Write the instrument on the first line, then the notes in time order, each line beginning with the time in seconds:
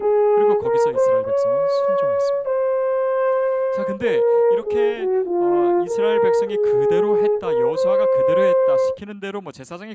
horn
0.00 G#4
0.62 A#4
0.94 C5
1.24 C#5
2.45 C5
4.00 A#4
4.63 G#4
4.98 F#4
5.25 F4
5.87 A#4
6.47 G#4
7.43 A#4
7.73 C5